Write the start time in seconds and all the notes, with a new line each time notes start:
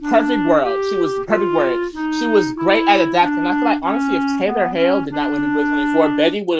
0.00 D4
0.62 G4
1.27 F4
1.91 D#4
2.54 E4
3.19 D4
3.80 C#4
4.44 B3
4.73 C#4
5.09 D4